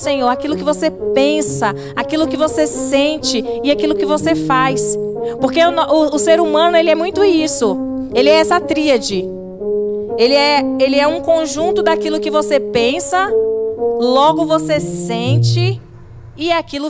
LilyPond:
\new Staff \with { instrumentName = "tuba" } { \time 4/4 \tempo 4 = 122 cis'4 fis4 gis4 cis4 | cis'8 c'8 ais8 c'8 cis'8 c'8 ais8 gis8 | g8 dis4 gis4 ais8 c'8 cis'8~ | cis'8 gis2 dis'8 cis'8 c'8~ |
c'8 gis4 cis'4 fis4 gis8~ | gis8 ais4 c'4 cis'4 gis8~ | gis2 cis'4 a4 | ais4 dis4 f4 ais,4 | }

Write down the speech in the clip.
Senhor, aquilo que você pensa, aquilo que você sente e aquilo que você faz. Porque o, o, o ser humano, ele é muito isso. Ele é essa tríade. Ele é, ele é um conjunto daquilo que você pensa, logo você sente e aquilo